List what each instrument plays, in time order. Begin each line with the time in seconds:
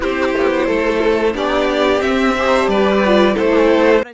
0.00 cello C4, viola E4, violin G4 C5
0.37 cello B3
0.66 cello A3, violin A4
1.33 cello B3, viola D4, violin G4 D5
1.98 viola C4, cello C4, violin E5
2.37 viola G4, violin C5
2.67 cello G3, violin B4 D5
3.05 viola F4
3.33 cello A3, viola E4, violin A4 C5